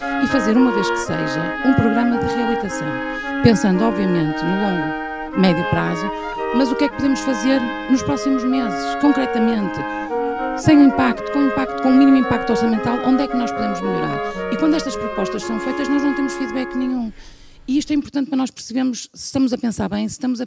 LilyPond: <<
  \new Staff \with { instrumentName = "flute" } { \time 4/4 \tempo 4 = 113 f''8 dis''8 cis''4 dis''4 f''4 | g''4 gis''2. | g''2 gis''4 ais''4~ | ais''4 gis''2 dis''4 |
f''4 fis''4 gis''4 fis''4 | f''4 dis''4 f''4 fis''4 | gis''8 fis''8 f''4 fis''8 f''8 dis''4~ | dis''4 cis''2. | }
  \new Staff \with { instrumentName = "oboe" } { \time 4/4 gis'4 ais'4 gis'2 | ais'4 gis'2 ais'4~ | ais'2 c''4 cis''8 dis''16 f''16 | dis''8 ais'8 c''2. |
cis''2 c''4 ais'4 | gis'8 ais'8 c''4 cis''2 | dis''4 cis''2. | c''4 gis'2. | }
  \new Staff \with { instrumentName = "clarinet" } { \time 4/4 cis'8 dis'8 f'4 dis'4 cis'4~ | cis'4 dis'4 cis'8 dis'8 f'4 | dis'2~ dis'8 gis'4. | g'4 dis'2 gis'4~ |
gis'4 ais'4 dis'4 cis'8 dis'8 | f'8 fis'8 gis'2 ais'4 | gis'2 fis'8 gis'8 ais'4 | gis'8 fis'8 f'2. | }
  \new Staff \with { instrumentName = "bassoon" } { \time 4/4 cis'8 c'8 ais4 c'4 cis'4 | ais4 c'4 cis'4 d'4 | dis'2 c'8 gis8 dis'4 | dis4 gis2. |
cis'4 ais4 gis4 ais8 c'8 | cis'4 gis4 cis'4 c'8 ais8 | c'4 cis'8 c'8 ais8 gis8 fis4 | gis4 cis2. | }
>>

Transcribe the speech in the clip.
e fazer, uma vez que seja, um programa de reabilitação, pensando, obviamente, no longo, médio prazo, mas o que é que podemos fazer nos próximos meses, concretamente? Sem impacto, com impacto, com o mínimo impacto orçamental, onde é que nós podemos melhorar? E quando estas propostas são feitas, nós não temos feedback nenhum. E isto é importante para nós percebermos se estamos a pensar bem, se estamos a